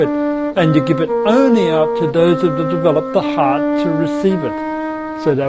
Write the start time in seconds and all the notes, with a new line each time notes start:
0.00 D4
0.56 C4
1.06 A#3
2.14 C4
3.19 D4
4.28 D#4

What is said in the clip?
it and you give it only out to those who have developed the heart to receive it. So they